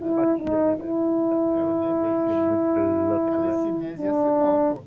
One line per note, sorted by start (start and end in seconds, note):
0.00 0.38 E4
0.38 0.78 D#4
0.79 3.97 E4
3.97 4.76 D4